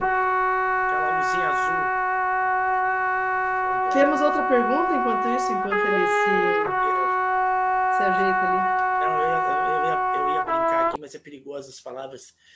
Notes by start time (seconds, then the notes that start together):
0.00 F#4
5.71 G#4
6.66 F#4
10.46 E4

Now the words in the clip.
Aquela luzinha azul. Vambora. Temos outra pergunta enquanto isso, enquanto ele se, se ajeita ali. Não, eu ia, eu, ia, eu ia brincar aqui, mas é perigoso as palavras